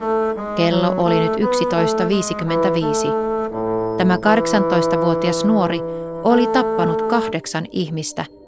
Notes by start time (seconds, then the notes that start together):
0.00 A3
0.36 G#3
0.70 F#3
1.03 A3
1.41 B3
1.75 A3
2.10 G#3
2.46 E3
2.80 A3
3.50 A2
4.21 E3
6.27 A3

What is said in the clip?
Kello oli nyt 11.55. Tämä 18-vuotias nuori oli tappanut kahdeksan ihmistä